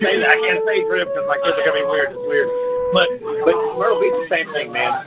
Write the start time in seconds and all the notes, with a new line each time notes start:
0.00 A4
1.03 C#5
2.12 B4
3.21 A4
3.73 B4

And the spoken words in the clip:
say that. I can't say drip because my kids are gonna be weird. It's weird. But but Myrtle Beach, the same thing, man.